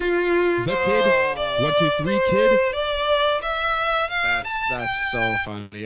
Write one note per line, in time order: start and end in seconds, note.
0.00 0.67 F4
0.67 1.35 C5
1.36 2.04 D5
2.05 2.73 C5
2.73 3.41 D5
3.42 4.09 E5
4.09 4.43 F5
4.43 4.78 A5
4.78 5.46 G5